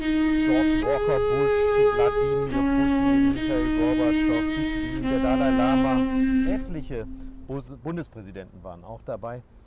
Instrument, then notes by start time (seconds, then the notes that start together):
viola
0.00 D#4
0.82 G#4
2.51 C#4
3.35 D#4
5.02 C4